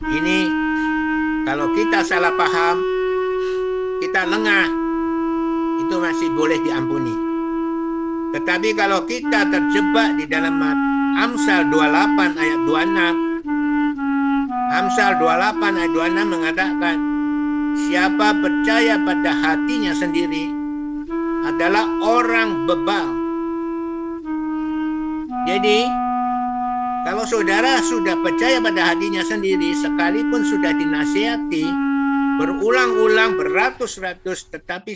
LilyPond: \new Staff \with { instrumentName = "clarinet" } { \time 4/4 \tempo 4 = 57 dis'4. e'8 fis'2 | e'1~ | e'8. d'4 cis'4 d'4 e'16~ | e'8. d'8 cis'8 b4 e'4 d'16~ |
d'1 | e'2. dis'4 | b2 e'2 | d'2 cis'4 fis'4 | }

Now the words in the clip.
ini kalau kita salah paham, kita lengah, itu masih boleh diampuni. Tetapi kalau kita terjebak di dalam Amsal 28 ayat 26, Amsal 28 ayat 26 mengatakan, siapa percaya pada hatinya sendiri adalah orang bebal. Jadi, kalau saudara sudah percaya pada hatinya sendiri, sekalipun sudah dinasihati, berulang-ulang beratus-ratus, tetapi